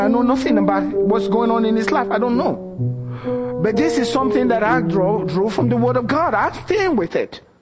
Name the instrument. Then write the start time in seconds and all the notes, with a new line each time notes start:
tuba
0.00 C4
0.44 D4
0.91 G3
2.33 F#3
2.77 B2
3.24 B3
3.72 A#3
4.19 G#3
4.42 F#3
4.66 E3
5.12 F#3
5.59 B2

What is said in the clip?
I know nothing about what's going on in his life. I don't know. But this is something that I drew, drew from the Word of God. I'm staying with it.